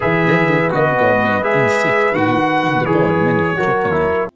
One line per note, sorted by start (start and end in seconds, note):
0.00 0.74 E3
0.00 0.70 G#4
0.00 3.55 B4
0.00 0.72 E5
0.70 1.42 B3
0.70 1.42 F#4
0.70 1.43 D#5
1.42 2.11 G#3
1.42 2.14 G#4
1.42 2.14 E5
2.11 2.83 D#3
2.11 2.85 F#4
2.11 2.85 F#5
2.85 3.57 E3
2.85 3.56 G#4
2.85 4.28 C#5
3.56 4.29 F#3
3.56 3.91 F#4
3.56 4.29 A#4
3.91 4.27 E4